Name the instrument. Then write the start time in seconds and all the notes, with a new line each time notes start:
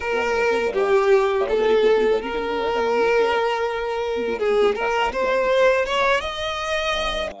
violin
0.00 A#4
0.73 G4
1.48 A4
2.21 A#4
4.38 G#4
4.75 A#4
5.12 C5
5.85 C#5
6.20 D#5